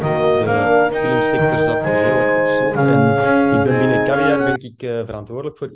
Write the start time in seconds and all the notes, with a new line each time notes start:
0.00 D#3 A#3 F#4 D#5
0.45 A#3 D4 A#4 F5
0.91 D#4 G5
1.39 D#3
1.83 G#3 C5 G#5
2.74 C#3 C#4 G#4 F5
3.23 C#4
3.66 C4 D#4 G#5
4.10 C#4 F5
4.38 F#5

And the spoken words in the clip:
de filmsector zat redelijk op slot en ik ben binnen Caviar ben ik verantwoordelijk voor